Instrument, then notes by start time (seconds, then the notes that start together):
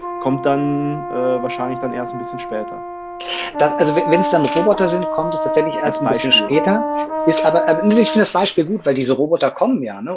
trombone
0.00 F4
3.52 D4
4.74 D#4
6.53 D4
7.07 D#4